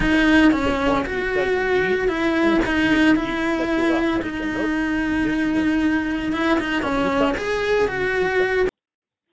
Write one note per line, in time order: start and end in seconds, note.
0.00 0.52 D#4
0.52 1.04 C#4
1.05 2.08 F#4
2.08 2.60 E4
2.65 3.15 D#4
3.15 4.20 E4
4.22 6.32 D#4
6.32 6.58 E4
6.59 6.82 D#4
6.82 7.35 C#4
7.37 7.88 G#4
7.88 8.67 F#4